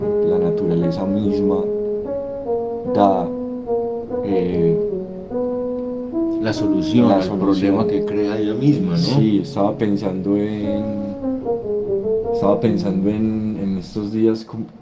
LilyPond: \new Staff \with { instrumentName = "tuba" } { \time 4/4 \tempo 4 = 147 gis2 cis'4 gis4~ | gis4 cis'4 ais4 b4~ | b4 ais4 b8 ais8 gis4 | fis4 b2 e'4 |
dis'4 cis'4 fis4 gis4~ | gis2 cis2~ | cis2 cis'4. c'8 | ais8 gis8 g8 a8 ais4 f4 | }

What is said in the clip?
la naturaleza misma da eh, la solución la al solución. problema que crea ella misma, ¿no? Sí, estaba pensando en. Estaba pensando en, en estos días con,